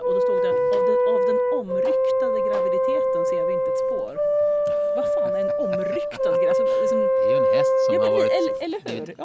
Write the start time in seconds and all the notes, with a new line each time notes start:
0.00 B4
1.67 C5
4.14 D5
6.16 C5